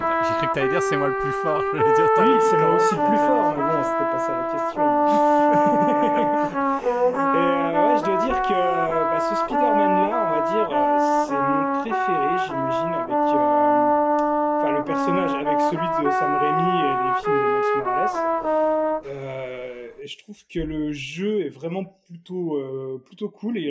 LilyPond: \new Staff \with { instrumentName = "trombone" } { \time 4/4 \tempo 4 = 101 e'4 g'2 a'4~ | a'4 d'4 e'2 | d'2. cis'8 b8 | cis'4 d'8 e'8 fis'4 e'4 |
d'4 e'4 d'4 cis'4 | fis'4 e'4 d'2~ | d'4 cis'4 d'8 e'8 fis'4~ | fis'4 gis'4 fis'8 e'8 dis'4 | }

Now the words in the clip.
Ah, J'ai cru que t'allais dire c'est moi le plus fort. Je dire t'as Oui, c'est moi aussi le plus fort, mais bon, c'était pas ça la question. mais- Et euh, ouais, je dois dire que bah, ce Spider-Man-là, on va dire, c'est mon préféré, j'imagine, avec, euh, enfin, le personnage avec celui de Sam Raimi et les films de Miles Morales. Euh, et je trouve que le jeu est vraiment plutôt euh, plutôt cool et il